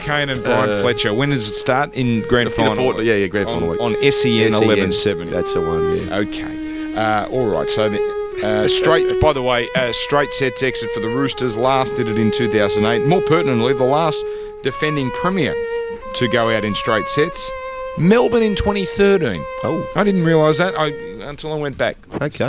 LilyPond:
\new Staff \with { instrumentName = "viola" } { \time 4/4 \tempo 4 = 90 gis'2. ais'4~ | ais'4 gis'2. | g'4 dis'2 gis'4~ | gis'8 fis'4. b'2 |
ais'4 gis'2.~ | gis'2 cis''8 b'8 ais'4 | c''4 cis''4 c''4 ais'4~ | ais'4 c''4 ais'2 | }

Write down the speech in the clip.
Caine and Bryan Fletcher. When does it start? In grand In final. fort- week? yeah, yeah, grand on, final week. on E SEN SEN. eleven seventy. That's the one, yeah. Okay. Uh, all right. So the. Uh, straight. By the way, uh, straight sets exit for the Roosters. Last did it in 2008. More pertinently, the last defending premier to go out in straight sets. Melbourne in 2013. Oh. I didn't realise that I, until I went back. Okay.